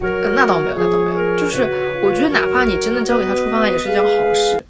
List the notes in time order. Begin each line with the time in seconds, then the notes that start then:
0.00 F#3 F#4 A#4 C#5
0.75 F3 G#4
1.15 A#4
1.52 C#3 F#4 B4
1.94 F4
2.29 F#3 F#4 A#4
3.06 B3 B4 D#5
3.85 G#3 G#4 F5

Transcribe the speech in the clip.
嗯，那倒没有，那倒没有。就是我觉得，哪怕你真的交给他出方案，也是一件好事。